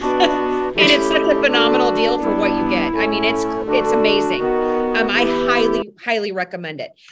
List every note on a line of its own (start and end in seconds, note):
0.00 0.74 B2
0.00 0.71 B3
0.00 0.72 D4
0.00 0.73 F#4
0.74 1.45 C#3
0.74 2.19 A3
0.74 1.46 E4
0.74 1.47 G4
1.45 2.18 D3
1.45 2.91 D4
1.45 2.19 F#4
2.19 2.91 G2
2.19 2.92 B3
2.19 3.65 E4
2.91 3.65 A2
2.91 4.39 A3
2.91 3.64 C#4
3.65 4.37 D3
3.65 4.38 D4
3.65 5.11 F#4
4.37 5.11 D#3
4.37 5.82 B3
4.37 5.11 F#4
5.11 5.82 E3
5.11 5.82 E4
5.11 5.82 G4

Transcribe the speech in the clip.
and it's such a phenomenal deal for what you get. I mean, it's it's amazing. Um, I highly, highly recommend it.